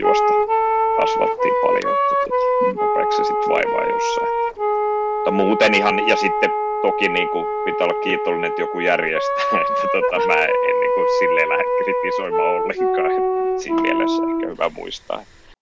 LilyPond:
\new Staff \with { instrumentName = "saxophone" } { \time 4/4 \tempo 4 = 132 gis'4 a'2 b'4 | cis''4 b'4 gis'2 | ais'2 gis'2~ | gis'1~ |
gis'1 | cis''2 b'16 ais'8. b'4~ | b'2. a'4 | fis'2 e'2 | }